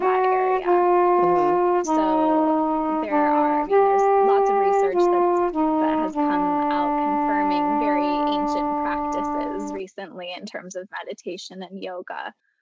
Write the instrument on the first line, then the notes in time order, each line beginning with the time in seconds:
saxophone
0.00 F#4
0.61 F4
1.83 D#4
3.08 D4
3.67 G4
4.90 F4
5.51 D#4
6.10 D4